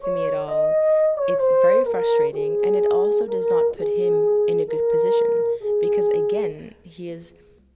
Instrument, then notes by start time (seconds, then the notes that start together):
horn
0.00 C#5
0.48 D#5
1.17 C#5
1.39 C5
1.85 A#4
2.33 G#4
3.27 A#4
3.78 G#4
4.67 A#4
5.60 G#4